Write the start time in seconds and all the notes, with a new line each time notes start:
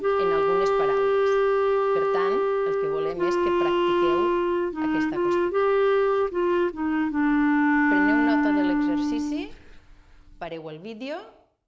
0.00 G4
3.16 F4
4.72 D#4
5.12 F4
5.50 G4
6.31 F4
6.72 D#4
7.11 D4